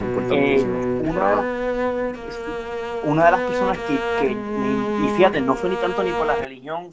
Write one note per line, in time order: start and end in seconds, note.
0.00 1.04 B2
1.10 2.14 B3
2.14 3.20 A#3
3.20 3.74 B3
3.75 4.26 A#3
4.26 5.33 G#3
5.36 6.43 A#3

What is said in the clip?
importantísimo. Eh, una, una de las personas que, me, y fíjate, no fue ni tanto ni por la religión,